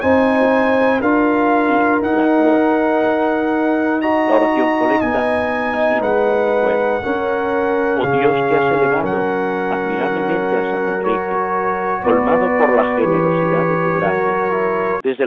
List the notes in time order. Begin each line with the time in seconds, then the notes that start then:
0.00 C4 D#4 C5 G#5
1.00 D4 F4 A#4 F5
2.01 D#4 F#5
4.01 F#4 D#5 A#5
5.00 B3 D#4 G#5
6.00 G#3 B4 F#5
7.01 C#4 A#4
8.00 C#3 G#4 F5
9.00 F#3 A#4 F#5
11.02 F#4 C#5
12.02 B3 B4 D5
13.01 E3 G4 C#5
14.02 F#3 F#4 A#4
14.50 E4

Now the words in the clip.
de sus súbditos y la gloria de Dios. La oración colecta así nos lo recuerda. Oh Dios que has elevado admirablemente a San Enrique, colmado por la generosidad de tu gracia, desde